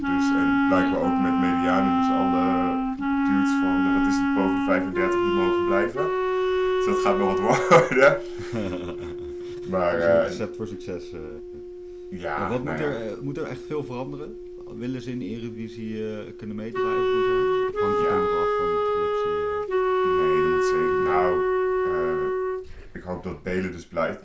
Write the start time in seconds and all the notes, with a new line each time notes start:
0.00 C#4
0.99 C4
2.98 C#4
4.92 F4
5.94 F#4
7.87 F4
16.72 F#4
17.73 G#4
19.68 F#4